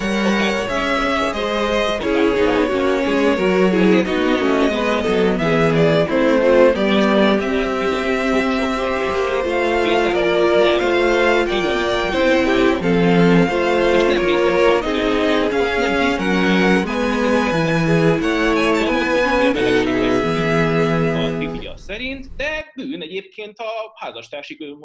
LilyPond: <<
  \new Staff \with { instrumentName = "violin" } { \time 4/4 \tempo 4 = 89 fis''4 e''4 dis''4 cis''4~ | cis''2 dis''2 | e''8 d''8 c''4 d''4 e''4~ | e''2 f''4 d''4 |
f''4 g''2 f''4~ | f''4 cis''4 dis''4 f''4 | fis''4 gis''2 fis''8 gis''16 a''16 | gis''4 fis''8 e''2~ e''8 | }
  \new Staff \with { instrumentName = "violin" } { \time 4/4 cis''2 c''4 gis'4 | fis'8 gis'8 ais'8 gis'8 fis'4 b'8 a'8 | gis'4 e'8 c'8 g'2~ | g'4 c''2 ais'4 |
c''4 d''4 c''8 g'8 a'4 | c''4 ais'4 gis'2 | ais'4 b'4. gis'8 cis''4 | b'4 a'8 gis'2~ gis'8 | }
  \new Staff \with { instrumentName = "viola" } { \time 4/4 ais'4 gis'2 e'8 dis'8 | cis'4 fis'8 e'8 dis'8 cis'8 b4~ | b4 c'8 f'8 b4 c'4~ | c'4 g'4 f'2~ |
f'2 e'4 c'4 | f'2 dis'4 cis'4~ | cis'4 b4 e'2~ | e'8 cis'8 dis'4 b2 | }
  \new Staff \with { instrumentName = "cello" } { \time 4/4 g4 cis'4 gis4 cis'8 b8 | ais8 gis8 fis4 b8 a8 gis8 fis8 | e4 a4 g4 c'4~ | c'4. ais8 a4 ais4 |
a4 ais4 c'4 f4 | a4 ais4 c'4 cis'4 | fis4 gis4 e4 a4 | b4 b,4 e2 | }
>>